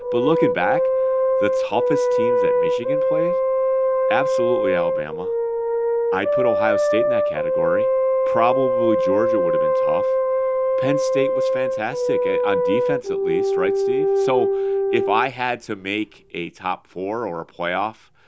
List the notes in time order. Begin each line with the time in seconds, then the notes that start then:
0.00 B4
0.58 C5
1.71 B4
2.81 C5
5.08 A#4
6.22 D5
7.35 C5
11.89 B4
13.04 G4